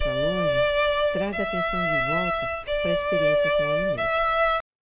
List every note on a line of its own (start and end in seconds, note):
0.00 1.29 D5
1.32 2.64 E5
2.66 3.97 D5
3.97 4.60 E5